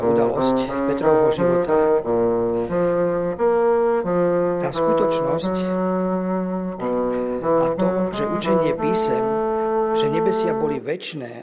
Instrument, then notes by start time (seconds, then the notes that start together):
bassoon
0.00 A#2
0.35 C3
0.67 C#3
1.01 D#3
1.37 F3
1.66 D#3
2.03 A#2
2.68 F3
3.37 A#3
4.03 F3
4.72 E3
5.41 F#3
6.77 B2
7.41 E3
7.77 F#3
8.11 G#3
8.42 E3
8.77 A3